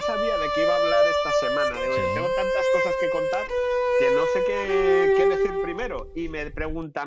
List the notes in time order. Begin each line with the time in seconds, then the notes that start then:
0.00 D5
1.75 C5
3.49 B4
4.67 G4